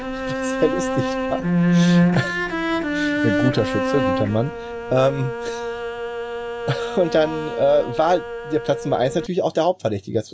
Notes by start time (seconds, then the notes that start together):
0.00 C4
1.42 F3
2.16 F4
2.50 E4
2.82 D4
3.54 C4
4.27 A#3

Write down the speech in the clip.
was sehr lustig war. guter Schütze, guter Mann. Ähm, und dann äh, war der Platz Nummer eins natürlich auch der Hauptverdächtige.